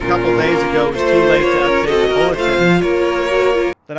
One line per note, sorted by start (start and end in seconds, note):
0.00 0.46 A#2
0.00 0.93 C#4
0.00 0.93 F4
0.00 0.94 A#4
0.46 0.93 A#3
0.93 1.40 A3
0.93 1.87 F4
0.93 1.63 C5
0.93 1.41 C5
1.41 1.64 A#3
1.41 1.86 C#5
1.63 1.88 C#4
1.63 1.85 A#4
1.85 2.10 C4
1.85 2.33 F#4
1.85 2.08 A4
1.85 2.33 D#5
2.08 2.33 A#3
2.08 2.31 A#4
2.33 2.58 A3
2.33 3.29 F4
2.33 2.80 C5
2.33 2.81 F5
2.59 2.82 F3
2.81 3.73 A#3
2.81 3.73 A#4
2.81 3.73 C#5
3.29 3.53 F#4
3.54 3.73 F4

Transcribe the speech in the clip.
couple days ago it was too late to update the bulletin that